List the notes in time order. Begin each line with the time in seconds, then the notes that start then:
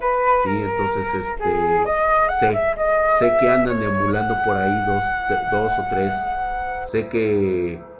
0.00 B4
0.46 A#4
1.39 G#4
1.85 D#5
2.28 F#5
2.53 E5
2.76 D#5
3.20 E5
3.68 C#5
4.12 F#5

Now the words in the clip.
Sí, entonces, este, sé, sé que andan deambulando por ahí dos, dos o tres. Sé que